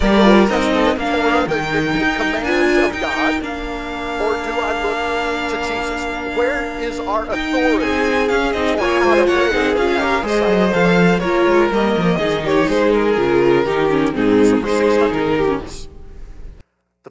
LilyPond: <<
  \new Staff \with { instrumentName = "violin" } { \time 4/4 \tempo 4 = 123 d''4 dis''4 f''4 g''4~ | g''4 gis''4 g''4 f''4~ | f''1~ | f''2. g''4 |
gis''4 f''8 dis''8 gis''4 fis''4 | f''4 dis''4 f''4 cis''4 | dis''4. cis''8 c''8 ais'4.~ | ais'4 gis'4 c''4 ais'4 | }
  \new Staff \with { instrumentName = "violin" } { \time 4/4 ais'4. a'8 ais'2~ | ais'1~ | ais'1~ | ais'1 |
gis'2 cis''8 c''8 cis''8 gis'8~ | gis'8 ais'8 c''2 ais'4~ | ais'4 gis'8 g'8 gis'2 | g'4 dis'4 gis'4. g'8 | }
  \new Staff \with { instrumentName = "viola" } { \time 4/4 g'8 f'8 dis'4 d'4 dis'4~ | dis'4 f'4 dis'4 d'4~ | d'1~ | d'2. dis'4~ |
dis'4 cis'8 dis'8 f'4. dis'8 | f'8 g'8 gis'4 a'4 f'4 | ais4 dis'2 f'4 | dis'8 cis'8 c'4 dis'4.~ dis'16 cis'16 | }
  \new Staff \with { instrumentName = "cello" } { \time 4/4 g4 c'4 ais4 dis4 | dis'4 d'4 dis'4 ais4~ | ais1~ | ais2. dis'4 |
c'4 cis'8 c'8 ais8 gis8 ais8 c'8 | cis'4 gis8 fis8 f4 ais8 gis8 | g8 f8 dis4 gis4 cis4 | dis4 gis,4 gis4 dis4 | }
>>